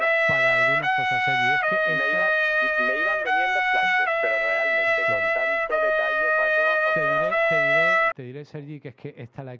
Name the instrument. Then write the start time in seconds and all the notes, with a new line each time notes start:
trumpet
0.00 E5
0.82 F#5
1.62 D#5
3.25 F#5
4.06 E5
5.70 D#5
7.30 E5